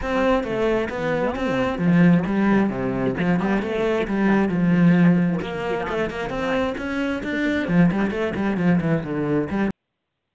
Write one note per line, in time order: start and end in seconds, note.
0.02 0.43 C4
0.43 0.88 A3
0.89 1.34 B3
1.35 1.78 C4
1.78 2.23 F3
2.26 2.69 G3
2.69 3.14 C3
3.18 3.39 F3
3.39 3.62 G3
3.62 4.07 A3
4.07 4.48 G3
4.48 5.39 F3
5.41 5.86 A#3
5.88 6.10 A3
6.10 6.29 A#3
6.29 6.74 C4
6.77 7.22 C#4
7.23 7.68 D4
7.68 7.90 F3
7.91 8.10 G3
8.10 8.33 A3
8.35 8.57 G3
8.57 8.79 F3
8.80 9.03 E3
9.03 9.49 D3
9.50 9.71 G3